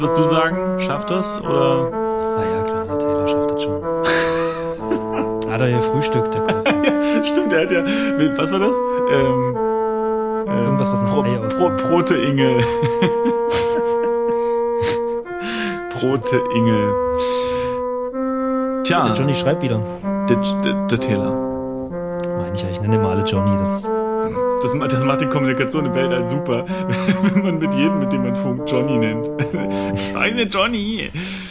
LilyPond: \new Staff \with { instrumentName = "bassoon" } { \time 4/4 \tempo 4 = 63 e8 fis8 gis8 e8 a4 d4 | e4 a,4 a4 d'4 | cis'4 b4 a4 g4 | c'4 ais2. |
f'4 b2 c'4 | f4 g4 c4 f4 | a8 g8 a8 b8 c'4 f4 | fis4 g4 d4 g,4 | }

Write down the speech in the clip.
würdest du sagen? Schafft das oder? Ah ja, klar, der Taylor schafft es schon. Hat er hier Frühstück, der Gott. Ja, stimmt, er hat ja, was war das? Ähm, äh, Irgendwas, was nach Pro, Ei Pro, aussah. Proteingel. Proteingel. Tja, Der Johnny schreibt wieder. der, der, der Taylor. Meine ich ja, ich nenne immer alle Johnny, das Das, das macht die Kommunikation im Weltall super, wenn man mit jedem, mit dem man funkt, Johnny nennt. Scheiße, Johnny!